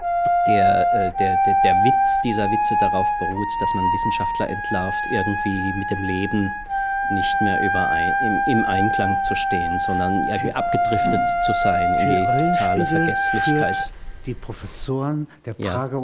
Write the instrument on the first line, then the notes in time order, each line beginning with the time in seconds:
flute
0.00 F5
1.12 G5
2.22 G#5
3.34 A#5
4.45 G#5
6.67 G5
10.56 F5
12.77 G5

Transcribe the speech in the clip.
der, äh, der, der, der Witz dieser Witze darauf beruht, dass man Wissenschaftler entlarvt, irgendwie mit dem Leben nicht mehr überein, im, im Einklang zu stehen, sondern irgendwie abgedriftet zu sein in die totale Vergesslichkeit die Professoren der Prager ja.